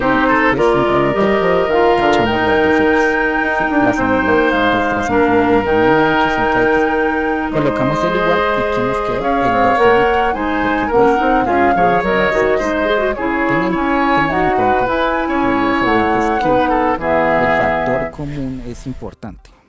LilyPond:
<<
  \new Staff \with { instrumentName = "flute" } { \time 4/4 \tempo 4 = 106 c''4 d''4 dis''4 f''4 | g''1 | f''2 g''2~ | g''4~ g''16 dis''2~ dis''8.~ |
dis''16 f''4 fis''4 gis''4 fis''8.~ | fis''16 f''4 dis''2 cis''8.~ | cis''16 gis''4 fis''4 gis''4.~ gis''16 | fis''2 e''2 | }
  \new Staff \with { instrumentName = "oboe" } { \time 4/4 g'8 a'8 ais'2.~ | ais'2. c''4~ | c''4 ais'2.~ | ais'4~ ais'16 c''2~ c''8.~ |
c''16 cis''2 c''4 ais'8.~ | ais'16 gis'8 cis''4. c''4 gis'8.~ | gis'16 cis''4. b'4~ b'16 cis''4~ | cis''4 b'8 a'8 gis'2 | }
  \new Staff \with { instrumentName = "clarinet" } { \time 4/4 dis'4 f'4 g'4 f'4 | dis'1~ | dis'4 d'4 dis'2~ | dis'2~ dis'16 gis'4.~ gis'16~ |
gis'4~ gis'16 ais'4 dis'4 cis'8 dis'16~ | dis'16 f'8 gis'8 ais'8 fis'8 dis'8 gis'16 fis'16 e'8.~ | e'4~ e'16 fis'4 e'4.~ e'16~ | e'4 dis'4 b2 | }
  \new Staff \with { instrumentName = "bassoon" } { \time 4/4 c'4 ais8 gis8 g8 f8 dis8 d8 | dis2 dis'8 d'8 c'8 ais8 | gis4 ais4 dis2~ | dis4~ dis16 gis2~ gis8.~ |
gis16 cis'8 c'8 ais4 gis4 ais8 c'16~ | c'16 cis'8 f8 fis8 dis8 gis4 cis8.~ | cis16 cis'4 dis'4 e'8. cis'4 | a4 b4 e2 | }
>>